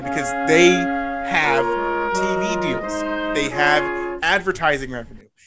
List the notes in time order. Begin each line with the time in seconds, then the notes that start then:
0.00 C#4 G#4 F5
1.40 A#3 F4 A#4 C#5
1.75 G#3
2.10 F#3 F#4 D#5
2.45 F4
2.80 G#3 D#4 C5
3.50 C#3 F4 G#4 C#5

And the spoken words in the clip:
Because they have TV deals, they have advertising revenue,